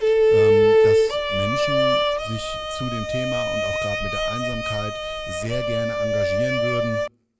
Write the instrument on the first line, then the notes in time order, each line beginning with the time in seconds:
violin
0.00 A4
1.10 D5
2.18 D#5
5.49 D5